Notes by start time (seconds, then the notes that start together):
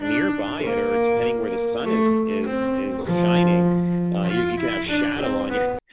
0.00 D4
0.65 A#3
1.85 A3
2.45 C4
3.07 F3
4.29 F4
4.57 E4
4.88 D4
5.20 C4
5.49 B3